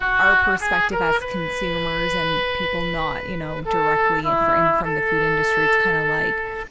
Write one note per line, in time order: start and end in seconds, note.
0.00 0.59 F#4
0.60 0.90 G#4
0.92 1.20 A#4
1.20 3.62 B4
3.65 4.23 A4
4.23 4.83 E4
4.83 6.65 A4